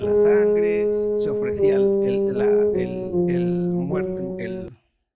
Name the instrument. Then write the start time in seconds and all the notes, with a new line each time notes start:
tuba
0.00 G#3
1.56 G3
2.34 G#3
2.72 F#3
3.11 F3
3.90 F#3